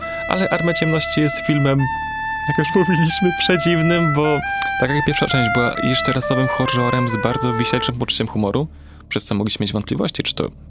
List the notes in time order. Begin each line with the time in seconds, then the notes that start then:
0.00 E5
1.78 A5
3.08 G5
3.53 E5
4.23 F5
4.42 G5
4.87 A5
5.09 G5
5.29 F5
5.74 E5
6.21 D5
6.64 C5
7.08 B4
7.29 A4